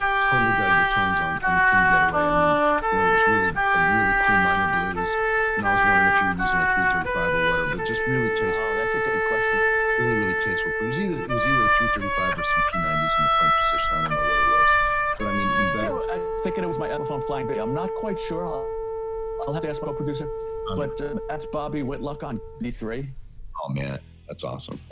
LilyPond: \new Staff \with { instrumentName = "oboe" } { \time 4/4 \tempo 4 = 85 g'2 fis'4 d'4 | a'4 g'2 a'4 | g'4 fis'4 b'4 a'4~ | a'1 |
d''4 cis''8 d''8 e''2 | d''4. cis''4 a'4.~ | a'1~ | a'1 | }